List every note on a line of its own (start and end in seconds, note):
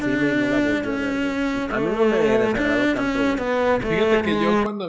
0.00 0.84 D4
0.84 1.68 C#4
1.71 2.55 A3
2.57 2.97 D4
2.97 3.38 C#4
3.38 3.80 B3
3.82 4.24 A3
4.24 4.66 G#3